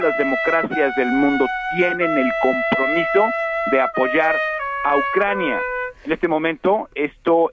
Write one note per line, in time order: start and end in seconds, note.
0.00 0.65 E5
0.70 2.00 F#5
2.00 3.93 E5
3.93 4.59 D#5
4.59 5.24 C#5
5.28 5.93 B4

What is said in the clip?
las democracias del mundo tienen el compromiso de apoyar a Ucrania. En este momento, esto,